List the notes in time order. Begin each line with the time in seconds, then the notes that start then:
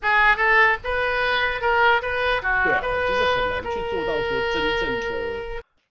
0.02 G#4
0.37 A4
0.83 B4
1.61 A#4
2.01 B4
2.42 F#4
2.82 B4
3.64 A#4